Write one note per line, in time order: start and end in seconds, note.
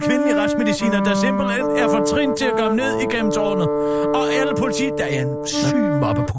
0.00 0.78 D4
0.79 1.57 G3
1.57 2.36 D3
2.39 2.76 A3
2.76 3.15 A2
3.17 5.50 D3
5.50 6.29 D4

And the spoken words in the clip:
kvindelig retsmediciner, der simpelthen er for trin til at komme ned igennem tårnet. Og alle politi, der er en syg mobbe på